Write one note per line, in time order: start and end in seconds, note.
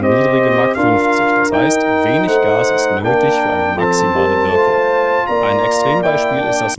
0.00 0.75 C4
0.00 0.76 G4
0.00 0.75 C5
0.00 0.74 D#5
0.74 1.51 D4
0.74 1.51 F4
0.74 2.25 A#4
0.74 1.49 F5
1.51 3.01 D#4
1.51 2.26 D#4
1.51 2.27 G5
2.26 3.01 A3
2.26 3.01 C5
2.26 3.02 F#5
3.03 3.75 A#3
3.03 3.78 D4
3.03 3.75 A#4
3.03 3.78 G5
3.75 4.13 F3
3.75 4.53 C4
3.75 4.12 A4
3.75 5.26 A5
4.13 4.49 G3
4.13 4.51 A#4
4.49 5.24 A3
4.49 6.03 F4
4.49 5.26 C5
5.26 6.75 A#3
5.26 6.75 D5
5.26 6.01 A#5
6.02 6.38 E4
6.02 6.75 G5
6.38 6.75 D4